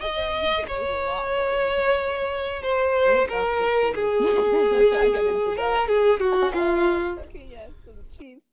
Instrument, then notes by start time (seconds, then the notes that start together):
violin
0.00 D#5
0.67 C#5
2.62 C5
3.28 A#4
3.95 G#4
5.56 A#4
5.88 G#4
6.20 F#4
6.53 F4